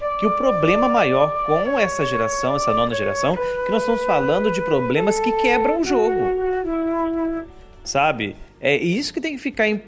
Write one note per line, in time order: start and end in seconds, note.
0.00 1.64 D5
1.64 2.47 C#5
2.47 2.89 D5
2.90 3.32 C#5
3.34 4.95 B4
4.95 5.78 A4
5.83 6.63 F#4
6.63 7.47 E4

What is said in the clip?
que o problema maior com essa geração, essa nona geração, que nós estamos falando de problemas que quebram o jogo. Sabe? É isso que tem que ficar